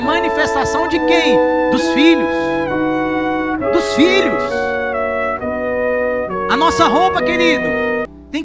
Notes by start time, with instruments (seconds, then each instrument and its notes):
0.00 tuba C#4, trombone E4, horn A4, trumpet A5
0.91 trombone B3, tuba D#4, horn B4
1.77 tuba E4, trombone E4, trumpet G#5
2.67 tuba D#4, trombone F#4, trumpet F#5
3.58 tuba C#4, trombone G#4, horn C#5, trumpet E5
4.04 tuba B3
4.48 tuba A#3, trombone F#4, trumpet F#5
4.93 trumpet E5
5.39 tuba B3, horn B4, trumpet D#5
6.27 tuba F#3, horn A#4, trumpet C#5
7.17 tuba B3, horn B4, trumpet D#5
7.61 horn A#4